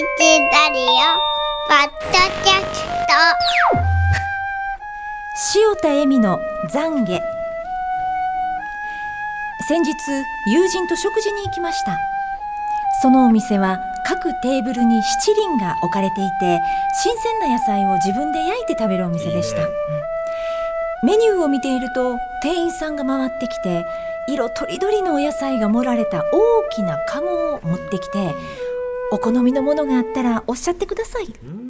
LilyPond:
\new Staff \with { instrumentName = "flute" } { \time 4/4 \tempo 4 = 63 c''4 d''4 dis''4 f''4 | g''4 gis''4 dis''4 e''4 | fis''4 gis''4 a''2 | g''4 gis''8 g''8 fis''4. g''8 |
a''4 g''4 a''8 g''8 fis''8 e''8 | d''4 e''4 fis''2 | e''2 fis''8 e''8 d''4 | e''8 d''8 cis''4 b'4 a'4 | }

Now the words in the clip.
ラリオポッドキャスト。塩田恵美の懺悔。先日友人と食事に行きました。そのお店は各テーブルに七輪が置かれていて新鮮な野菜を自分で焼いて食べるお店でした。うん。メニューを見ていると店員さんが回ってきて色とりどりのお野菜が盛られた大きなカゴを持ってきて、お好みのものがあったらおっしゃってください、